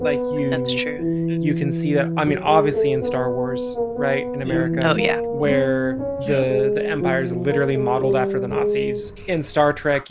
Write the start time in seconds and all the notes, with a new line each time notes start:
0.00 B3
0.98 E3
2.26 F#3
2.46 G#3
2.73 A3
3.01 B3
3.75 A#3
3.95 B3
4.49 E3
4.97 A#3
5.47 C4
5.98 C#4
6.47 G#3
7.00 F3
7.49 A#3
7.73 G#3
7.99 G3
8.49 G#3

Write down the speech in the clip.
Like you That's true. you can see that I mean obviously in Star Wars, right? In America. Oh yeah. where the the empire is literally modeled after the Nazis. In Star Trek,